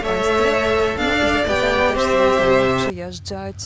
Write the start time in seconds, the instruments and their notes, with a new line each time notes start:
0.00 cello A3, viola A4, violin C#5 E5
0.96 cello D4, violin D5 F5
1.47 cello B3, viola G4, violin G5
1.94 cello C4, violin C5 E5
2.40 cello C3